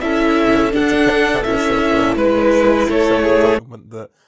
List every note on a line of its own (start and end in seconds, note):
0.00 0.73 C#4
0.00 0.71 E4
0.00 2.17 A4
0.00 0.71 E5
0.71 1.43 D4
0.71 1.44 D4
0.71 1.43 F#5
1.43 2.16 C#4
1.43 3.59 E4
1.43 2.14 E5
2.16 2.87 G#3
2.16 2.88 B4
2.88 3.59 A3
2.88 3.23 A4
2.88 3.59 C#5
3.23 3.59 G#4